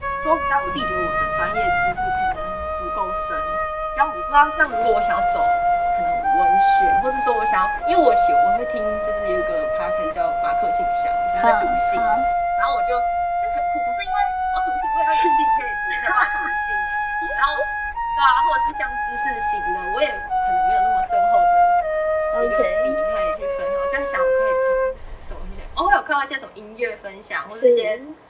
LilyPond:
\new Staff \with { instrumentName = "flute" } { \time 4/4 \tempo 4 = 77 cis''4 dis''4 f''8 fis''8 dis''4~ | dis''2 f''2 | g''4 gis''4 f''4 dis''4~ | dis''4 f''2.~ |
f''2 fis''4 a''4 | gis''2. ais''4 | gis''2 fis''4 f''4 | dis''2 cis''4 c''4 | }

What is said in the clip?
说实在，我自己觉得我的专业知识可能不够深，这样我不知道像如果我想要走 可能文学，或者说我想要，因为我写我会听就是有一个 p o c k e t 叫马克信箱，就是在读信，然后我就就很酷，可是因为。我要读信，我也要有信可以读，才办法读信啊。然后，对啊，或者是像知识型的，我也可能没有那么深厚的一个底可以去分享。我在想，我可以从我会有看到一些什么音乐分享，或者一些